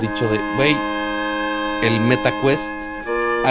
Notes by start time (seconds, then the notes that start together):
0.00 G#3 D#4 C5 G#5
3.04 A#3 F4 D5